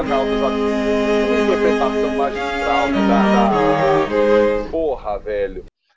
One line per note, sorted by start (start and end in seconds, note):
0.00 2.35 G#3
0.00 2.31 C4
0.00 2.93 G#4
0.00 2.34 D#5
2.34 2.92 C#4
2.34 3.20 C#4
2.34 2.92 F5
2.92 3.51 G3
2.92 3.49 A#4
2.92 3.50 D#5
3.20 3.49 A#3
3.49 4.07 D#3
3.49 4.68 D#4
3.49 3.78 G#4
3.49 4.09 C#5
3.80 4.09 G4
4.07 4.65 G#3
4.07 4.68 G#4
4.07 4.67 C5